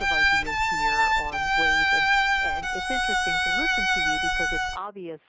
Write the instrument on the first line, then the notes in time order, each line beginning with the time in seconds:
violin
0.00 G5
0.45 A5
1.32 G5
2.62 F#5